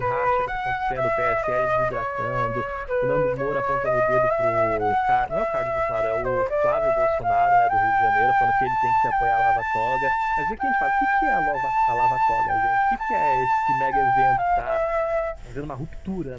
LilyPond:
\new Staff \with { instrumentName = "flute" } { \time 4/4 \tempo 4 = 125 b'4 fis''4 e''4 dis''4 | cis''2 b'4 cis''4 | dis''4 e''4 fis''4 e''4~ | e''4 c''8 d''8 e''4 f''4 |
g''2 a''4 g''4 | a''2 g''2 | a''2 g''4 a''4~ | a''4 g''4 f''8 e''4. | }